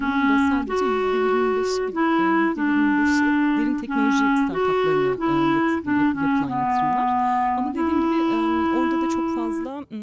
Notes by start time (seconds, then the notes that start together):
0.00 C#4
0.66 F#4
1.92 E4
2.54 D4
3.86 C#4
4.51 F#4
5.17 E4
5.82 D4
6.13 C#4
6.46 B3
7.73 E4